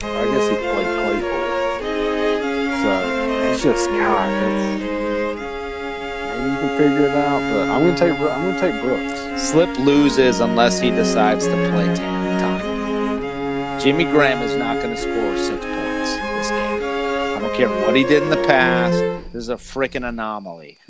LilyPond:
<<
  \new Staff \with { instrumentName = "violin" } { \time 4/4 \tempo 4 = 100 dis''4 f''4 cis''4 dis''4 | f''4. dis''8 cis''2 | c''4 f''2.~ | f''1~ |
f''4 dis''2 cis''8 dis''8~ | dis''2 f''2~ | f''2 gis''2 | f''4 dis''4 cis''4 c''4 | }
  \new Staff \with { instrumentName = "violin" } { \time 4/4 c''2 ais'4 gis'4~ | gis'8 ais'8 c''4 ais'2 | gis'1~ | gis'1 |
ais'2 gis'2 | ais'4 gis'2.~ | gis'2. c''4 | cis''4 c''4. ais'4 a'8 | }
  \new Staff \with { instrumentName = "viola" } { \time 4/4 gis'4 f'2 dis'4 | cis'4 c'4 f'4 dis'4~ | dis'4 cis'2.~ | cis'1~ |
cis'2 c'4 cis'4~ | cis'4 c'4 cis'2~ | cis'4 f'4 dis'4 gis'4~ | gis'4. fis'8 f'2 | }
  \new Staff \with { instrumentName = "cello" } { \time 4/4 gis4 a4 ais4 c'4 | cis'4 a4 ais8 gis8 g4 | gis4 cis'2. | cis2 cis'4. c'8 |
ais8 gis8 fis2 f4 | fis4 gis4 cis2~ | cis4 cis'4 c'4 gis4 | cis'4 gis4 ais4 f4 | }
>>